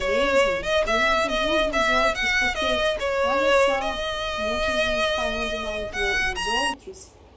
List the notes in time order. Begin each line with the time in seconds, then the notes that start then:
0.00 C#5
0.63 D#5
0.86 E5
1.28 D#5
1.72 E5
2.14 F#5
2.54 D#5
2.99 C#5
3.80 D#5
5.92 F#5
6.35 A#5